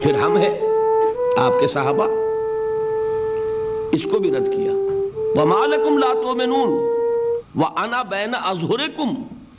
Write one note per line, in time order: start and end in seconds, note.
0.00 0.57 G#4
0.58 1.14 A4
1.14 1.71 B4
1.71 4.00 A4
4.01 5.13 G4
5.13 6.27 A4
6.27 7.41 A#4